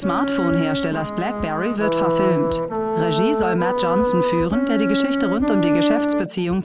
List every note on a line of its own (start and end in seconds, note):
0.01 0.91 C#4
0.91 1.78 G#3
1.78 2.68 E3
2.69 3.57 A3
3.57 4.47 B3
4.50 5.39 C#4
5.40 6.24 D4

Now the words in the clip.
Smartphone-Herstellers BlackBerry wird verfilmt. Regie soll Matt Johnson führen, der die Geschichte rund um die Geschäftsbeziehung